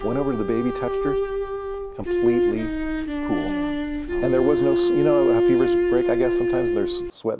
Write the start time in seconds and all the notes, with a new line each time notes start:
0.00 G4
2.05 F4
2.56 D#4
3.07 D4
4.08 F4